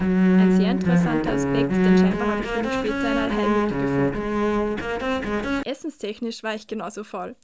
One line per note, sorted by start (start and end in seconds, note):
0.00 0.84 F#3
0.85 1.05 F3
1.05 1.26 D#3
1.29 1.69 C#3
1.69 2.12 F#3
2.12 2.43 G#3
2.43 2.63 A#3
2.63 2.85 C4
2.87 3.29 C#4
3.29 3.70 G#3
3.70 4.13 C#3
4.13 4.77 G#3
4.80 5.00 A#3
5.00 5.21 C4
5.24 5.43 G#3
5.43 5.63 C#4